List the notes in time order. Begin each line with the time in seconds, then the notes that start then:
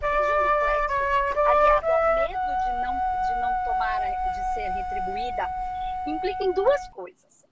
0.01 D5
0.88 C#5
1.35 D5
1.81 E5
2.27 F#5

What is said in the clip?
A região do plexo, aliado ao medo de não, de não tomar, de ser retribuída, implica em duas coisas.